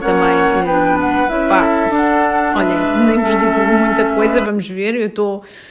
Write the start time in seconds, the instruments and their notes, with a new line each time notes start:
0.00 bassoon A#3, clarinet C#4, oboe C#5, flute F#5
0.63 bassoon B3, oboe B4, flute G5
0.69 clarinet D4
1.00 flute F#5
1.28 bassoon C#4, clarinet E4, flute E5
1.60 oboe A4
1.89 bassoon D4, clarinet D4
1.95 flute F#5
2.55 bassoon G#3, oboe B4, flute E5
3.16 bassoon A3, clarinet C#4, oboe A4
4.17 bassoon G#3, oboe B4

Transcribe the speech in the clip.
também, uh, pá, olhem, nem vos digo muita coisa, vamos ver, eu estou